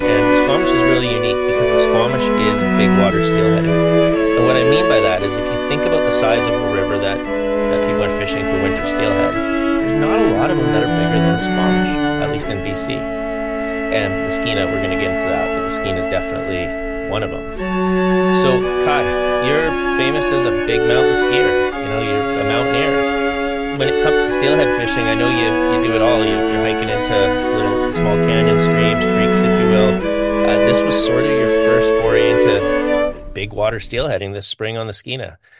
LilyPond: <<
  \new Staff \with { instrumentName = "violin" } { \time 4/4 \tempo 4 = 58 b'8 cis''8 d''4 e''4. d''8 | cis''4 d''2 e''4~ | e''2 fis''2 | e''1~ |
e''4 a''4 gis''2 | fis''4 f''2 fis''8 gis''8~ | gis''4 fis''2 e''4~ | e''4 d''4 cis''4 b'8 cis''16 d''16 | }
  \new Staff \with { instrumentName = "violin" } { \time 4/4 fis'4 b'2 a'8 gis'8 | a'4 fis'2 b'4 | a'1~ | a'1~ |
a'4 cis''4 d''4 cis''4 | a'8 b'8 cis''2 a'8 b'8 | cis''2 b'8 fis'8 gis'4 | a'4 b'4 a'2 | }
  \new Staff \with { instrumentName = "viola" } { \time 4/4 d'8 e'8 fis'4 b4 e'4~ | e'4 d'2. | cis'8 d'8 e'4. d'16 cis'16 d'4 | cis'1~ |
cis'4 fis'2 f'4 | fis'4 gis'2 fis'4 | e'2 dis'4 b4~ | b4 e'2 fis'8 d'8 | }
  \new Staff \with { instrumentName = "cello" } { \time 4/4 b4. a8 gis8 fis8 e4 | a4 b2 gis4 | a8 b8 cis'8 a8 d8 e8 fis8 d8 | a1~ |
a4 fis4 b4 cis'8 d'8~ | d'4 cis'2 d'4 | cis'8 b8 a4 b4 e4 | fis4 gis4 a4 d'8 b8 | }
>>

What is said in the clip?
And the Squamish is really unique because the Squamish is big water steelheading. And what I mean by that is if you think about the size of a river that that people are fishing for winter steelhead, there's not a lot of them that are bigger than the Squamish, at least in BC. And the Skeena, we're going to get into that, but the Skeena is definitely one of them. So, Kye, you're famous as a big mountain skier. You know, you're a mountaineer. When it comes to steelhead fishing, I know you you do it all. You, you're hiking into little small canyon streams, creeks, if you will. Uh, this was sort of your first foray into big water steelheading this spring on the Skeena.